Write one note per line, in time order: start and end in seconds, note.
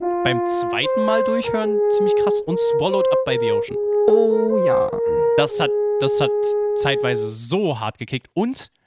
0.00 0.81 F4
0.81 1.43 C5
1.44 1.61 A#4
1.61 2.43 G#4
2.46 2.87 A#4
2.88 3.26 C5
3.26 3.67 A#4
3.68 4.29 G#4
4.29 4.49 A#4
4.49 4.89 C5
4.90 5.48 A#4
5.48 7.32 G#4